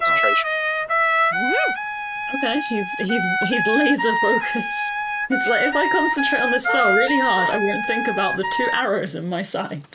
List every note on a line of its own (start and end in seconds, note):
0.00 0.43 E5
0.43 0.87 D#5
0.88 1.32 E5
1.32 1.75 F#5
1.75 3.08 G#5
3.08 3.51 F#5
3.51 3.95 G#5
3.97 4.40 A#5
4.40 5.29 G#5
5.30 5.72 F#5
5.72 6.16 A#5
6.16 6.60 G#5
6.64 7.07 F5
7.07 7.50 A#5
7.50 8.38 G#5
8.42 8.81 A#5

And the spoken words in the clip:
concentration. Woohoo! Okay, he's he's he's laser focused. He's like, if I concentrate on this spell really hard, I won't think about the two arrows in my side.